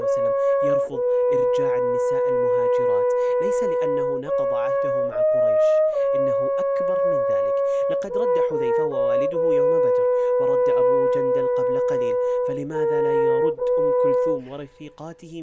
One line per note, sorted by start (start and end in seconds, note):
0.00 0.85 C#5
0.92 4.25 B4
4.25 5.10 C#5
5.12 5.93 D#5
5.93 8.04 C#5
8.09 8.49 B4
8.49 8.91 A#4
8.91 9.32 C#5
9.32 12.70 B4
12.70 13.55 A#4
13.57 14.42 B4